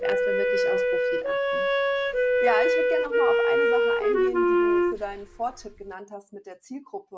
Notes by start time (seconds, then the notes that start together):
0.00 B4
1.23 C#5
2.13 B4
3.09 A#4
4.01 G#4
4.13 F#4
4.32 F4